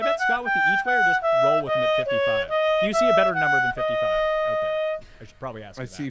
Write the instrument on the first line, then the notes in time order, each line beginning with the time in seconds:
clarinet
0.00 E5
0.18 F#5
0.44 G5
0.84 F#5
1.21 E5
1.66 D#5
2.06 C#5
2.48 D#5
2.92 E5
3.33 F#5
3.76 D#5